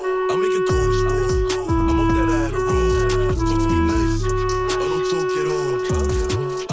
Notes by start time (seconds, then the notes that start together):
0.00 F#4
1.64 E4
2.50 F#4
3.35 E4
4.19 F#4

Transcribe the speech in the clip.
I make a call this war. I'm off that Adderall. Talk to me nice, or oh, don't talk at all. Huh?